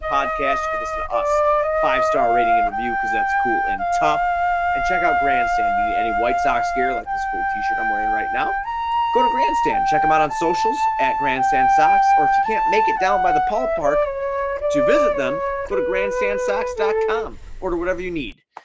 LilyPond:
\new Staff \with { instrumentName = "flute" } { \time 4/4 \tempo 4 = 111 dis''2 d''4 dis''4 | f''4 g''2 f''4~ | f''1~ | f''4 g''2. |
ais''2 g''4 a''4~ | a''4 g''2 a''4 | fis''4 e''8 d''8 cis''4 d''4 | cis''4 b'2 a'4 | }